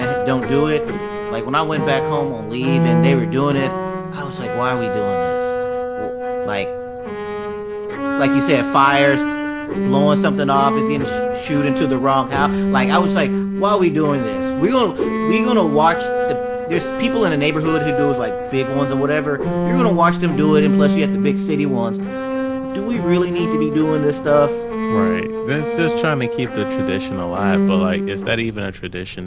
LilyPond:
\new Staff \with { instrumentName = "double bass" } { \time 4/4 \tempo 4 = 68 b8 ais8 gis4 dis4 e4 | fis4 b2. | gis4 cis'4 d'4 g4 | a8 b8 c'4 g2 |
c'4 a4 b4 c'4 | b4 c'4 f4 g4~ | g4 c'4 f8 a8 c'8 ais8 | a4 ais4 c'4 g4 | }